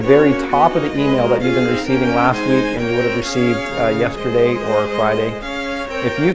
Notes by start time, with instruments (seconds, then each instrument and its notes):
0.00 cello B3, viola C#4, violin F#4 C#5
0.26 cello A#3
0.50 viola B3, cello B3, violin D#5
0.71 cello A#3, viola D#4
0.95 cello G#3, viola G#4, violin B4
1.19 viola F#4, violin A#4
1.40 cello C#4, viola F4, violin G#4 F5
1.65 cello C4, viola D#4
1.83 cello A#3, viola C#4, violin A#4 G5
2.31 cello G#3, viola D#4, violin C5 G#5
2.78 cello A#3, viola A#4, violin C#5 G5
3.00 cello C4
3.21 cello C#4, viola G#4, violin F5
3.69 cello C#3
4.16 cello G#3, violin C5 D#5
5.41 cello C#4, violin C#5 F5
5.88 cello C4, viola A#4, violin G5
6.11 cello A#3